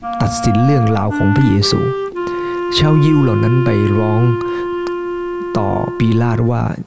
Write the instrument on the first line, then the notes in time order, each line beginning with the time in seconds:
clarinet
0.02 A#3
1.07 D4
1.59 G4
2.12 F4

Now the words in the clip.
ตัดสินเรื่องราวของพระเยซูชาวยิวเหล่านั้นไปร้องต่อปีลาดว่า